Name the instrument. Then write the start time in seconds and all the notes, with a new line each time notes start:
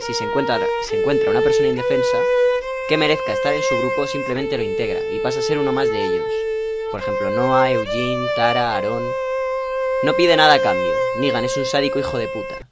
violin
0.00 A#4
0.89 A4
1.76 B4
2.61 C5
4.37 A4
6.99 C5
7.85 D5
8.69 C5